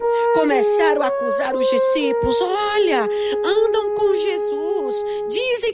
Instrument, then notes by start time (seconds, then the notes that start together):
horn
0.00 A#4
0.48 G#4
0.97 C#5
1.50 C5
2.00 A#4
2.47 G#4